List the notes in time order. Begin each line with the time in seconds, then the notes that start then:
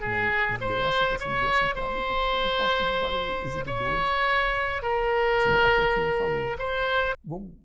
0.00 G#4
0.60 C5
1.19 C#5
1.75 C5
3.66 C#5
4.82 A#4
6.58 C5